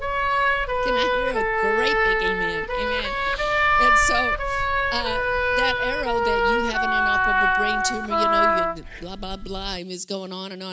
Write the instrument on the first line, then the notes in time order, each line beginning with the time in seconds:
oboe
0.00 C#5
0.67 B4
1.33 A4
2.68 B4
3.03 C#5
3.37 D5
4.38 C#5
5.03 B4
6.05 A#4
6.73 F#4
8.09 E4